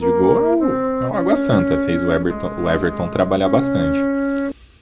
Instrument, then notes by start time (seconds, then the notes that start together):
bassoon
0.00 A#3
0.59 C4
1.11 C#4
2.28 G#3
3.40 C#4